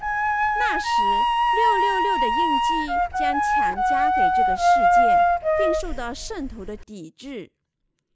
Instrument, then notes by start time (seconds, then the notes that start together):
flute
0.00 G#5
0.83 A#5
2.87 F5
3.11 F#5
3.32 G#5
3.74 F#5
4.56 F5
5.42 D#5